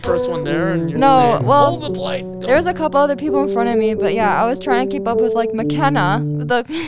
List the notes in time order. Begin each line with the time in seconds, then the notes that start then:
0.04 B3
0.45 E3
0.94 D#3
1.17 C#3
1.38 B2
1.86 F#3
3.26 G3
3.70 A3
3.96 G3
4.20 F#3
4.65 G3
5.11 A3
5.58 D3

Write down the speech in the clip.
first one there? And you're No, saying, well, hold the plate. there was a couple other people in front of me, but yeah, I was trying to keep up with like McKenna. The